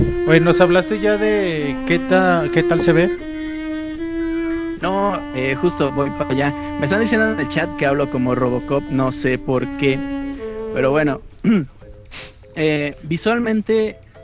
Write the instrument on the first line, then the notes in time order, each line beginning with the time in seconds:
viola
0.00 F4
0.77 D#4
1.59 C4
2.37 F4
3.20 D#4
3.98 E4
4.81 D4
9.59 C#4
10.38 A3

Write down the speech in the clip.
Oye, ¿nos hablaste ya de qué, ta- qué tal se ve? No, eh, justo voy para allá. Me están diciendo en el chat que hablo como Robocop, no sé por qué. Pero bueno, eh, visualmente